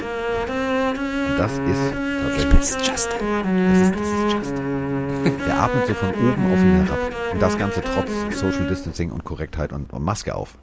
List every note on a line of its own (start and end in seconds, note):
0.00 0.47 A#3
0.47 0.95 C4
0.95 1.45 C#4
1.45 1.92 C#3
1.92 2.66 C#4
2.70 2.95 C4
2.95 3.19 A#3
3.19 3.44 G#3
3.44 3.93 F#3
3.93 4.41 G#3
4.41 5.39 C#3
5.39 5.63 C#4
5.63 5.88 B3
5.90 6.13 A#3
6.13 6.37 G#3
6.37 6.86 F#3
6.87 7.11 B3
7.11 7.35 A#3
7.35 7.60 G#3
7.61 7.82 A#3
7.82 8.06 C4
8.06 8.31 G#3
8.34 8.83 C#4